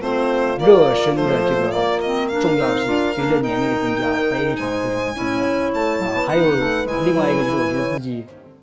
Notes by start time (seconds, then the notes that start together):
0.00 A3 C4 F4 C5
0.58 A#3 D5
1.15 F3 A3 C5
1.71 A#3 D5
2.00 C4 D#5
2.27 D4 A#4 F5
2.56 C4 D#4
2.85 D4 F4
3.15 A#3 D4
3.41 D#4 G5
3.99 D#3
4.56 G#3 C5 G#5
5.14 C#4 E4 C#5
5.74 A3 A5
5.99 F#3
6.13 B3
6.29 D#4 B4 F#5
6.59 A3
6.84 G#3 E4 G#5
7.15 F#3
7.46 E3
7.75 C#5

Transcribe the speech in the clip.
热身的这个重要性随着年龄的增加非常非常的重要，啊，还有另外一个就是我觉得自己